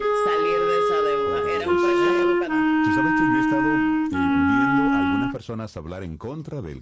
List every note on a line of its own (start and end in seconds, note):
0.00 1.64 G#4
1.65 2.46 F4
2.46 4.10 D#4
4.10 5.33 C#4